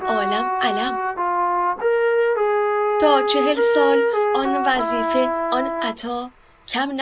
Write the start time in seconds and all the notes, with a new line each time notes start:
0.00 F#4
1.17 F4
1.81 A#4
2.36 G#4
3.56 A#4
4.12 G#4
4.44 F#4
4.77 E4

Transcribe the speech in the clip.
عالم علم. تا چهل سال آن وظیفه آن عطا کم